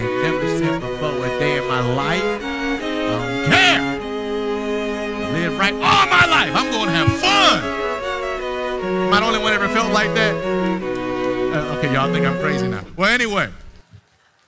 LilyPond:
<<
  \new Staff \with { instrumentName = "violin" } { \time 4/4 \tempo 4 = 150 b'4. cis''8 dis''2~ | dis''4 f''4 fis''4 dis''4 | f''2 dis''2~ | dis''2. f''4 |
gis''2~ gis''8 fis''8 e''4 | fis''8 e''8 dis''4 cis''4 dis''4 | e''8 dis''8 cis''2 b'4~ | b'4 dis''4 cis''2 | }
  \new Staff \with { instrumentName = "violin" } { \time 4/4 fis'4 gis'8 ais'8 b'2~ | b'2 ais'4 gis'4~ | gis'1~ | gis'1~ |
gis'4 cis''4 dis''4 cis''4~ | cis''4 b'4 ais'4 b'4~ | b'2 ais'4 fis'4~ | fis'2 gis'4 fis'4 | }
  \new Staff \with { instrumentName = "viola" } { \time 4/4 dis'4 e'4 fis'2~ | fis'4 gis'4 cis'4 dis'4 | cis'2 c'2~ | c'2. cis'4 |
dis'4 e'4 dis'4 gis'4 | fis'1 | b4 gis'4 fis'8 e'8 dis'4~ | dis'4 b2 ais4 | }
  \new Staff \with { instrumentName = "cello" } { \time 4/4 b4 e4 b,4 b4 | ais4 gis4 ais4 c'4 | cis'4 cis4 gis2~ | gis2. cis'4 |
c'4 cis'4 c'4 cis'8 b8 | ais4 b4 fis4 b8 ais8 | gis8 fis8 e4 fis4 b,4~ | b,4 b4 f4 fis4 | }
>>